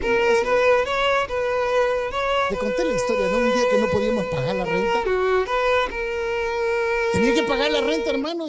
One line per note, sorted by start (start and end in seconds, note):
0.01 0.44 A#4
0.44 0.85 B4
0.85 1.27 C#5
1.28 2.11 B4
2.11 2.52 C#5
2.52 4.63 B4
4.63 5.05 A#4
5.05 5.46 F#4
5.46 5.88 B4
5.90 8.22 A#4